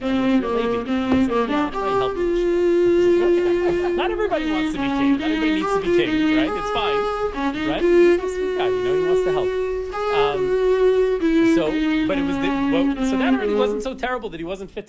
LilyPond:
\new Staff \with { instrumentName = "viola" } { \time 4/4 \tempo 4 = 139 c'4 ais4 c'4 ais8 d'8 | g'4 f'2.~ | f'2 dis'4 cis'4 | dis'4 g'8 f'8 dis'4 gis'4~ |
gis'4 cis'8 dis'8 f'4 fis'4~ | fis'2. gis'4 | fis'2 e'4 dis'4 | cis'2 c'4 gis4 | }